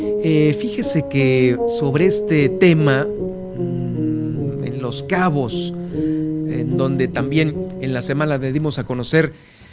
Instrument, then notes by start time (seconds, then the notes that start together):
tuba
0.00 G#3
0.81 C#4
1.18 C4
1.56 A#3
1.96 G#3
2.40 F#3
2.77 G#3
3.18 F#3
3.56 F3
3.93 D#3
4.37 C#3
5.12 F#3
5.50 F3
5.93 D#3
6.70 F3
7.15 C#3
7.53 F#3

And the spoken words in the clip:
Eh, fíjese que sobre este tema, mm, en Los Cabos, en donde también en la semana le dimos a conocer